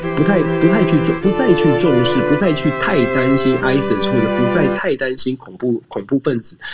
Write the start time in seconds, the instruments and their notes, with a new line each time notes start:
0.00 cello E3, viola E4, violin G4 C5
1.20 cello D3, viola F4, violin A4 D5
1.82 violin B4
2.39 cello C3, viola G4, violin C5 E5
3.60 cello G3, violin B4 D5
4.17 viola F4